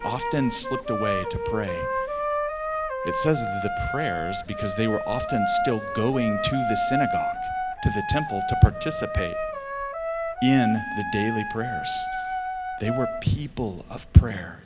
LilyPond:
\new Staff \with { instrumentName = "flute" } { \time 4/4 \tempo 4 = 145 ais'4. c''8 d''4 ais'4 | c''4 d''4 dis''4 c''4 | f''2~ f''8. dis''4~ dis''16~ | dis''8. f''4 cis''4 dis''4 f''16~ |
f''4.~ f''16 fis''4 gis''4~ gis''16 | fis''4 dis''2 cis''4 | e''4 fis''4 gis''2 | fis''2. e''4 | }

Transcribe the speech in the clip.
often slipped away to pray. It says the prayers because they were often still going to the synagogue, to the temple to participate in the daily prayers. They were people of prayer,